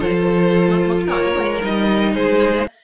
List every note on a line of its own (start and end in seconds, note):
0.00 1.08 F3
0.00 1.58 F4
0.00 1.05 A4
0.00 1.06 C5
1.05 1.35 A#3
1.05 2.12 A#4
1.05 1.62 C#5
1.35 1.62 G#3
1.60 2.15 G3
1.60 2.67 D#4
1.60 2.14 D#5
2.14 2.67 G#3
2.14 2.67 G#4
2.14 2.67 C5